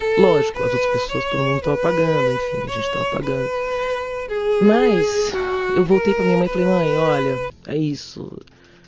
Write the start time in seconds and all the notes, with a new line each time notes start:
0.00 A4
0.54 B4
1.08 C#5
1.61 B4
2.67 C#5
3.22 B4
4.28 G#4
5.33 F#4
5.91 A#4
6.45 B4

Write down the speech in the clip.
Lógico, as outras pessoas, todo mundo estava pagando, enfim, a gente estava pagando. Mas eu voltei pra minha mãe e falei, mãe, olha, é isso.